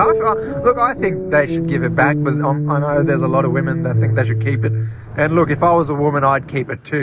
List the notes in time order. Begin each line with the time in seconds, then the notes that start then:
0.00 A3
0.46 C#4
0.97 F#3
1.45 E3
1.94 D3
2.94 E3
3.92 A2